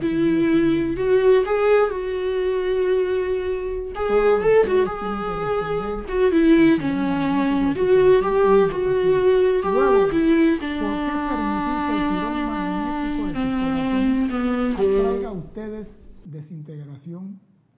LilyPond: \new Staff \with { instrumentName = "viola" } { \time 4/4 \tempo 4 = 126 e'2 fis'4 gis'4 | fis'1~ | fis'16 gis'4 a'8 fis'8 gis'4.~ gis'16~ | gis'8. fis'8 e'4 cis'4.~ cis'16~ |
cis'16 fis'4 g'4 fis'4.~ fis'16~ | fis'16 g'4 e'4 d'4.~ d'16~ | d'1 | c'2 b4 g4 | }